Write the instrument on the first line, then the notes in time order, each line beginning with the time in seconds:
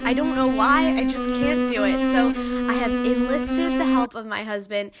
viola
0.00 C4
1.14 B3
1.74 C4
2.34 B3
3.47 C4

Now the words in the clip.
I don't know why. I just can't do it. So I have enlisted the help of my husband.